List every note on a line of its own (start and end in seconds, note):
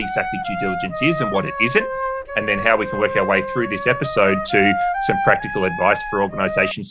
0.00 0.44 F#5
0.44 0.88 F5
0.89 1.34 D#5
1.34 1.78 C#5
1.78 2.23 C5
2.27 2.70 C#5
2.70 3.60 C5
3.60 4.02 C#5
4.02 4.46 D#5
4.49 4.93 F5
4.93 5.37 G5
5.37 6.27 G#5
6.28 6.71 D#5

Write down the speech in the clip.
exactly due diligence is and what it isn't, and then how we can work our way through this episode to some practical advice for organizations.